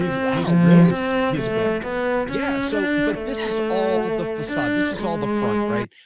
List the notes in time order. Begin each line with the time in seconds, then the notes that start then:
0.00 C4
0.46 F3
0.90 C4
1.37 A3
1.82 B3
2.28 C#4
2.71 D4
3.14 A3
4.48 D4
4.98 G#3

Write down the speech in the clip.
He's, wow, he's, really? He's, he's a bad guy. Yeah. So, but this is all the facade. This is all the front, right?